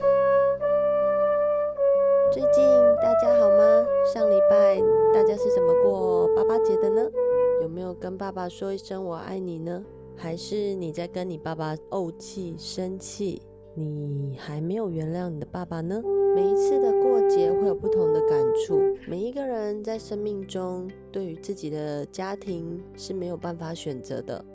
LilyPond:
\new Staff \with { instrumentName = "horn" } { \time 4/4 \tempo 4 = 101 cis''4 d''2 cis''4 | d''4 e''8 d''4 cis''8 d''4 | a'4 b'4 a'2 | b'4 a'2.~ |
a'1~ | a'1~ | a'2. g'4~ | g'2 a'4. g'8 | }